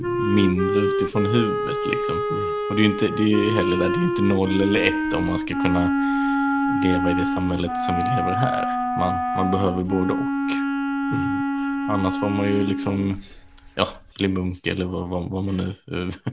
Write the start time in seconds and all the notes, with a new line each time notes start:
0.00 F4
0.55 G4
1.12 G#4
3.30 F4
4.41 D#4
5.47 C#4
7.63 B3
9.85 C#4